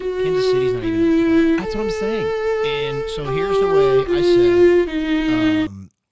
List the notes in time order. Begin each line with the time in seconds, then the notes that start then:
0.00 F#4
0.82 E4
1.62 A4
3.25 G4
4.06 F4
4.86 D#4